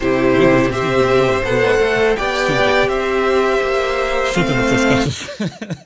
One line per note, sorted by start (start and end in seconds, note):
0.00 0.70 C3
0.00 0.71 E4
0.00 0.73 G4
0.00 0.72 C5
0.70 1.42 C4
0.70 1.43 G4
0.70 2.16 C5
0.70 1.44 E5
1.43 1.79 B3
1.43 2.17 A4
1.43 2.16 F#5
1.79 2.15 A3
2.16 2.87 B3
2.16 4.34 G4
2.16 2.89 D5
2.16 2.88 G5
2.87 3.59 C4
2.87 5.06 C5
2.87 4.32 E5
3.61 4.34 A#3
4.32 5.06 A3
4.32 5.06 C4
4.32 5.05 F5